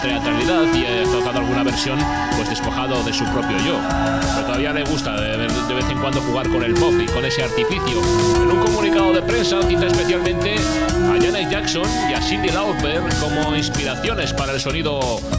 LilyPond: \new Staff \with { instrumentName = "viola" } { \time 4/4 \tempo 4 = 140 cis'8 d'8 e'4 fis'4 cis'4 | d'2 cis'2~ | cis'1~ | cis'8 d'2~ d'8 e'8 f'8~ |
f'8 ais'4 a'8 g'8 f'4.~ | f'8 e'4 f'2~ f'8~ | f'8 dis'4 f'4 dis'4.~ | dis'2. d'4 | }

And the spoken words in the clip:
teatralidad y ha tocado alguna versión pues despojado de su propio yo. Pero todavía le gusta de, de vez en cuando jugar con el pop y con ese artificio. En un comunicado de prensa cita especialmente a Janet Jackson y a Cindy Lauper como inspiraciones para el sonido